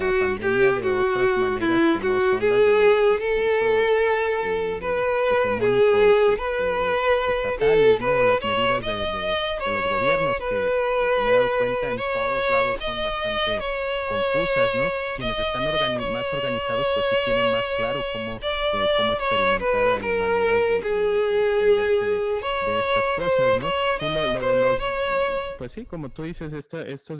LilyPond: \new Staff \with { instrumentName = "violin" } { \time 4/4 \tempo 4 = 75 fis'8 g'8 fis'4 e'8 fis'8 gis'4 | a'2 b'4 gis'4 | b'4. a'8 b'8 cis''8 dis''4 | cis''4 b'2 cis''4 |
dis''4 cis''2 dis''4 | cis''2. d''4 | cis''8 b'8 ais'4 gis'2 | cis''4 c''8 cis''8 dis''8 c''8 cis''4 | }